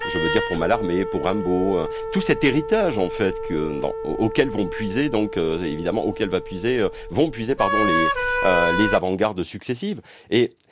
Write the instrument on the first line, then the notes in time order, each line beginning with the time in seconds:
oboe
0.00 A#4
0.57 A4
7.57 C#5
8.15 B4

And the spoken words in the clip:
Je veux dire pour Mallarmé, pour Rimbaud, tout cet héritage en fait que auquel vont puiser donc évidemment auquel va puiser vont puiser pardon les les avant-gardes successives et